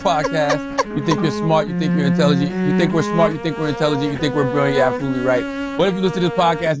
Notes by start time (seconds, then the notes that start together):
0.00 C#4
0.84 G#3
1.67 F3
2.49 F#3
2.90 G#3
3.31 A#3
4.18 B3
5.00 C#4
5.82 A#3